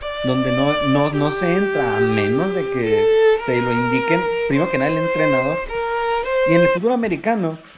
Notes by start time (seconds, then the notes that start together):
0.01 D5
1.13 G4
2.83 A4
3.38 A#4
4.53 C5
5.69 A#4
6.24 C5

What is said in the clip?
donde no, no, no se entra a menos de que te lo indiquen, primero que nada, el entrenador. Y en el fútbol americano,